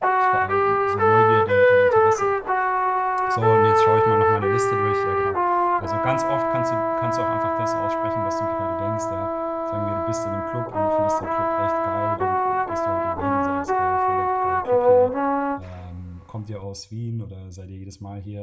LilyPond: \new Staff \with { instrumentName = "trombone" } { \time 4/4 \tempo 4 = 123 fis'4 g'4 a'4 b'4 | a'8 g'8 fis'2 a'4~ | a'4 g'2 f'4 | e'1~ |
e'1~ | e'2 dis'4 e'4~ | e'4 fis'4 e'4 cis'4 | fis'2 b4 cis'4 | }